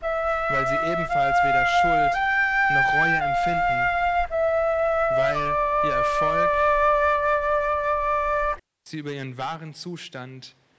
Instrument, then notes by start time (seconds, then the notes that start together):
flute
0.02 E5
1.08 F5
2.14 G5
3.19 F5
4.30 E5
5.33 D5